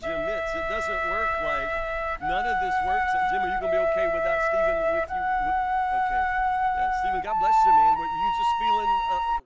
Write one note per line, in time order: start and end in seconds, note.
0.02 2.19 E5
2.20 3.61 F#5
3.61 5.05 E5
5.07 7.24 F#5
7.25 7.95 A5
7.95 9.39 A#5